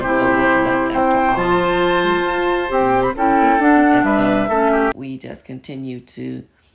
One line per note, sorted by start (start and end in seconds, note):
0.00 0.93 C3
0.00 1.34 E4
0.00 0.91 G4
0.00 0.90 C5
0.93 1.36 C4
0.93 3.16 C5
0.93 1.36 G5
1.34 2.24 F3
1.34 2.67 F4
1.34 2.71 A5
2.24 2.69 F4
2.67 3.15 C4
2.67 3.12 G4
2.67 3.02 G5
3.02 3.13 B5
3.15 3.58 C#4
3.15 3.60 E4
3.15 4.04 A4
3.15 3.61 G5
3.58 4.03 D4
3.58 4.49 D4
3.58 4.04 F#5
4.03 4.48 G3
4.03 4.48 B4
4.03 4.92 E5
4.48 4.92 A3
4.48 4.92 C#4
4.48 4.71 A4
4.71 4.92 G4